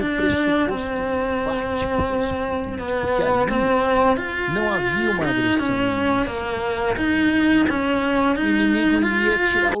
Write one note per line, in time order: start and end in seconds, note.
0.00 0.69 D4
0.69 2.78 C4
2.78 3.48 B3
3.49 4.16 C4
4.16 5.21 F4
5.24 5.58 D#4
5.58 6.26 C#4
6.26 6.96 A#3
6.96 7.66 D#4
7.69 8.35 C#4
8.35 9.02 D#4
9.02 9.72 F4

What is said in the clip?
o pressuposto fático da excludente, porque ali não havia uma agressão ilícita que estava em andamento. O inimigo ia tirar o